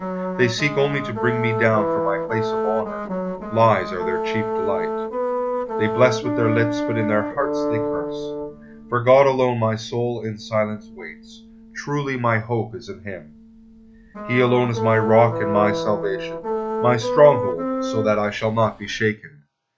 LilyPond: \new Staff \with { instrumentName = "bassoon" } { \time 4/4 \tempo 4 = 106 fis4 gis4 a4 e4 | a4 gis8 fis8 gis4 a4~ | a4 b4 a4 d'4~ | d'4 d2 a4~ |
a1~ | a1~ | a4 gis4 a4 e4~ | e4 a4 b4 c'4 | }